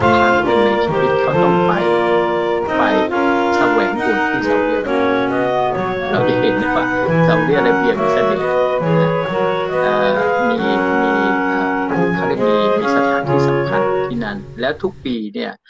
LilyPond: <<
  \new Staff \with { instrumentName = "clarinet" } { \time 4/4 \tempo 4 = 136 f''4 d''4 c''2 | d''2 dis''4 f''4~ | f''4 fis''4 b'4 cis''4 | dis''4 cis''4 b'4 fis''4 |
gis''4 fis''4 e''4 dis''4 | cis''2 dis''4 f''4 | fis''2. gis''4 | dis''4 f''4 cis''2 | }
  \new Staff \with { instrumentName = "saxophone" } { \time 4/4 c''4 ais'2 a'4 | ais'2~ ais'8 a'8 ais'4~ | ais'2 gis'4 fis'4~ | fis'2. b'4~ |
b'4 ais'4 cis''4 b'4~ | b'4 ais'4 b'2 | ais'2. gis'8 ais'8 | c''4 cis''4 gis'4 ais'4 | }
  \new Staff \with { instrumentName = "clarinet" } { \time 4/4 f'2 g'4 f'4~ | f'2 dis'4 f'4~ | f'4 dis'2 cis'4~ | cis'8 b4 ais8 dis'2 |
e'8 dis'8 cis'4 fis'2 | gis'4 fis'2 gis'4 | cis'1 | gis'2 f'4 fis'4 | }
  \new Staff \with { instrumentName = "double bass" } { \time 4/4 a4 ais4 dis4 f4 | ais2 c'4 cis'4 | d'4 dis'4 gis4 ais4 | b4 fis4 b,4 b4 |
e4 fis4 ais4 b4 | e4 fis4 b4 gis4 | fis2. f8 fis8 | gis4 cis'4 cis4 fis4 | }
>>